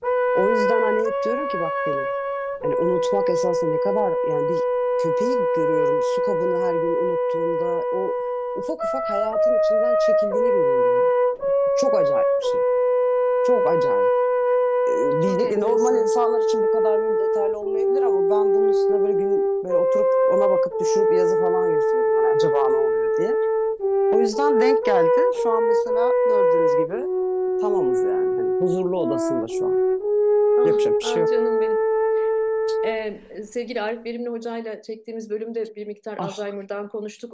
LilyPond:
\new Staff \with { instrumentName = "horn" } { \time 4/4 \tempo 4 = 58 b'4 cis''4. b'4.~ | b'1~ | b'8 e''8 dis''4 b'4 cis''4 | b'2. a'4~ |
a'4 g'2 c''4 | a'2. g'8 a'8 | b'8 ais'8 b'4 fis'2 | e'8 fis'8 gis'4 a'2 | }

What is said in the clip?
O yüzden hani hep diyorum ki bak benim. Hani unutmak esasında ne kadar yani bir köpeği görüyorum. Su kabını her gün unuttuğunda o ufak ufak hayatın içinden çekildiğini görüyorum yani. Çok acayip bir şey. Çok acayip. Ee, Çok normal insanlar için bu kadar böyle detaylı olmayabilir ama ben bunun üstüne böyle gün böyle oturup ona bakıp düşünüp yazı falan yazıyorum. Yani acaba ne oluyor diye. O yüzden denk geldi. Şu an mesela gördüğünüz gibi tamamız yani. Hani huzurlu odasında şu an. Ah, Yapacak bir şey ah yok. canım benim. Ee, sevgili Arif Verimli Hoca'yla çektiğimiz bölümde bir miktar Ah Alzheimer'dan konuştuk.